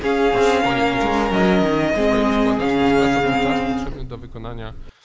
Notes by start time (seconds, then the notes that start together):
0.00 C#4 G#4 F5
0.33 C4
0.63 A#3 A#4
1.01 G#3
1.30 F#3 D#5
1.61 D#3
1.95 G#3 C4 G#4
2.59 C#3 C#4 F5
3.23 C4